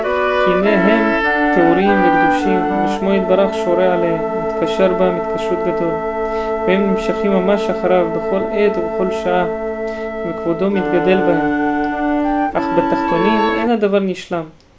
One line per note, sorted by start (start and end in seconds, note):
0.00 0.61 B3
0.00 0.59 F#4
0.00 0.62 B4
0.00 0.62 D5
0.61 1.20 C#4
0.61 1.22 E4
0.61 1.83 A4
0.61 1.21 E5
1.22 1.81 D4
1.22 1.51 D4
1.22 1.80 F#5
1.51 1.81 C#4
1.80 2.41 B3
1.80 3.00 D4
1.80 2.39 G4
1.80 2.39 G5
2.39 2.68 A3
2.39 13.06 A4
2.39 2.98 F#5
2.68 2.97 G3
2.98 10.73 A3
2.98 10.71 C#4
2.98 10.71 E5
10.71 11.89 D3
10.71 12.50 D4
10.71 12.21 F#5
11.89 12.49 D4
12.22 12.52 G5
12.52 13.11 C#4
12.52 13.67 E4
12.52 13.67 A5
13.06 13.67 A3
13.06 13.66 C#5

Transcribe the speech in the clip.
כי הנה הם טהורים וקדושים, ושמו יתברך שורה עליהם, מתקשר בהם התקשרות גדול, והם נמשכים ממש אחריו בכל עת ובכל שעה, וכבודו מתגדל בהם. אך בתחתונים אין הדבר נשלם,